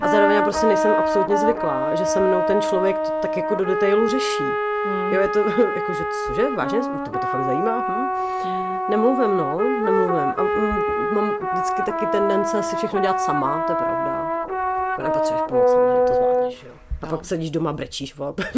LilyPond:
\new Staff \with { instrumentName = "trombone" } { \time 4/4 \tempo 4 = 116 d'4 dis'4. d'8 dis'4~ | dis'2. gis'4~ | gis'1~ | gis'8. cis'4 fis'2~ fis'16~ |
fis'2~ fis'8 gis'8 a'8 fis'8 | gis'2 fis'4 e'4~ | e'4 fis'4 e'2 | fis'4 dis'4 b2 | }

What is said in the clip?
A zároveň já prostě nejsem absolutně zvyklá, že se mnou ten člověk to tak jako do detailu řeší. Mm. Jo, je to, jako, že cože, vážně, tebe to fakt zajímá? Hm? Mm. Nemluvím, no, nemluvím. A mm, mám vždycky taky tendence si všechno dělat sama, to je pravda. Jako nepotřebuješ pomoc, samozřejmě, to zvládneš, jo. A no. pak sedíš doma, brečíš, vole,